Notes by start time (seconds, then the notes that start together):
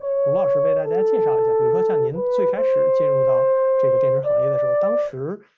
0.00 C#5
0.84 A4
2.14 B4
2.55 C5
4.24 D5